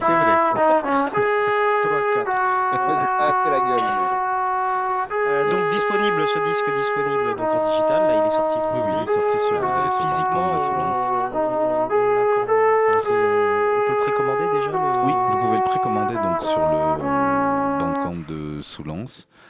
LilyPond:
\new Staff \with { instrumentName = "trombone" } { \time 4/4 \tempo 4 = 106 e'4 dis'8 cis'8 gis'2 | fis'1~ | fis'4 gis'2.~ | gis'4 dis'2. |
gis'4 fis'2. | dis'4 gis'4 a'4 gis'4~ | gis'2 fis'2~ | fis'8 e'8 dis'4 cis'2 | }